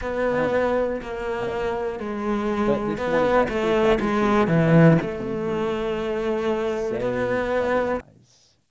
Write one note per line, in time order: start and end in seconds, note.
0.00 1.00 B3
1.01 2.00 A#3
2.00 2.97 G#3
2.97 3.47 B3
3.48 3.98 A3
4.00 4.47 G#3
4.47 4.97 E3
5.01 7.00 A3
7.00 8.00 B3